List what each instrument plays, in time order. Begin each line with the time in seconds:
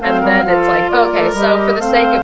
0.00 bassoon A3, clarinet C4, oboe C5, flute F5
0.20 bassoon G3, oboe A#4
0.44 bassoon F3, clarinet F4, oboe A4
0.89 bassoon A#3, oboe A#4, flute D5
1.13 bassoon A3
1.33 bassoon G3, clarinet G4, flute D#5
1.78 bassoon A3, clarinet C4, oboe C5, flute F5